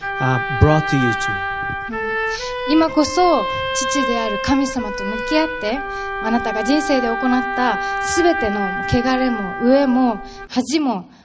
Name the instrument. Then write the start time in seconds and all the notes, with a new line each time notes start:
oboe
0.01 G4
1.91 A4
2.39 B4
2.87 C5
4.77 B4
5.73 G4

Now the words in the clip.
uh, brought you to. 今こそ父である神様と向き合ってあなたが人生で行った全ての汚れも飢えも恥も